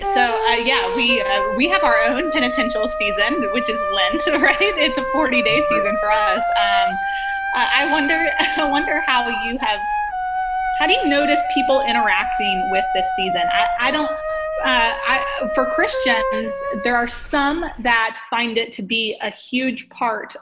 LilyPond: \new Staff \with { instrumentName = "flute" } { \time 4/4 \tempo 4 = 113 g'8 a'8 ais'4 c''4 d''4 | dis''2 d''2~ | d''4 c''4 d''4 dis''4 | f''4 g''2.~ |
g''2 gis''4 fis''4~ | fis''4 f''8 fis''8 gis''4 fis''4~ | fis''4 f''4 dis''2 | cis''4 dis''4 c''4 cis''4 | }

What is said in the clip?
So uh, yeah, we uh, we have our own penitential season, which is Lent, right? It's a 40 day season for us. Um, uh, I wonder I wonder how you have how do you notice people interacting with this season? I, I don't uh, I, for Christians, there are some that find it to be a huge part